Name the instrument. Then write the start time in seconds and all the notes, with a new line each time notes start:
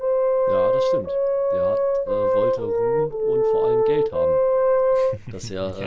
horn
0.00 C5
1.04 C#5
2.06 C5
2.58 A#4
3.10 A4
4.11 C5